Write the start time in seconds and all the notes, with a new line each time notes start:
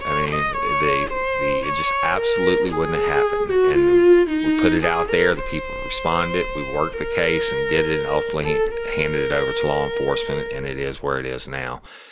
0.00 C#5
0.31 D#5
0.53 C#5
1.10 C5
1.62 C#5
2.15 A#4
2.71 G#4
3.49 F#4
3.73 F4
4.26 D#4
4.81 G#4
5.08 A#4
5.36 C5
6.93 A#4
8.44 A4
8.71 A#4